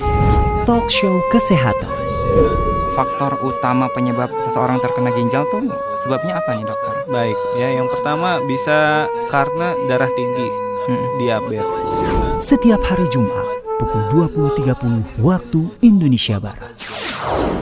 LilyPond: \new Staff \with { instrumentName = "saxophone" } { \time 4/4 \tempo 4 = 130 gis'4. ais'8 c''2 | cis''1~ | cis''4~ cis''16 a'4 b'4.~ b'16~ | b'16 cis''4 dis''4 cis''4 b'8.~ |
b'2.~ b'16 ais'8.~ | ais'16 b'2.~ b'8.~ | b'4 a'2 b'4~ | b'4. a'4. gis'4 | }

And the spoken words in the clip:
Talk show kesehatan. Faktor utama penyebab seseorang terkena ginjal tuh sebabnya apa nih dokter? Baik, ya yang pertama bisa karena darah tinggi, hmm. diabetes. Setiap hari Jumat pukul 20.30 waktu Indonesia Barat.